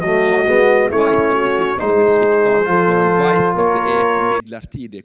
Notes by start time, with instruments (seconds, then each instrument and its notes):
0.00 tuba F#3, trombone A3, horn F#4, trumpet D#5
0.46 tuba G#3, trombone B3
0.89 tuba A3, trombone C#4, horn E4, trumpet C#5
1.33 horn F#4
1.77 tuba G#3, trombone D#4, horn G#4, trumpet C5
2.64 tuba F3, trombone F4, horn A4
3.54 tuba A#3, horn A#4, trumpet C#5